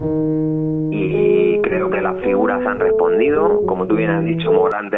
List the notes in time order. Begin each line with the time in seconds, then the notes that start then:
0.00 D#3
1.12 G#3
1.69 F#3
2.22 B3
2.78 A3
3.34 G#3
3.62 F#3
3.88 E3
4.44 A3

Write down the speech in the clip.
y creo que las figuras han respondido. Como tú bien has dicho, Morante